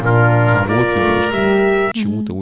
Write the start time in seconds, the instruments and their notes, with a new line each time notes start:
0.00 double bass A#2, horn D4, oboe F4, trumpet A#4
0.66 double bass A#3, horn F4, oboe A#4, trumpet D5
0.99 double bass A3
1.30 double bass G3, horn G4, trumpet E5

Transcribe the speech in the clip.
Кого ты будешь там чему-то Мгм.